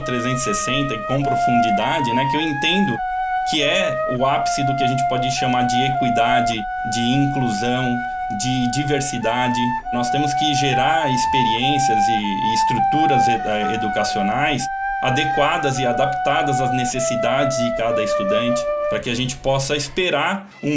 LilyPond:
\new Staff \with { instrumentName = "flute" } { \time 4/4 \tempo 4 = 101 dis''2 f''4 ais''4 | gis''4 fis''4 dis''4 f''4~ | f''4 fis''4 f''4 fis''4~ | fis''2.~ fis''8 a''8~ |
a''8 fis''4. g''8 a''4 g''8~ | g''8 a''4 g''4 fis''4.~ | fis''8 g''2 fis''4.~ | fis''8 e''4. d''2 | }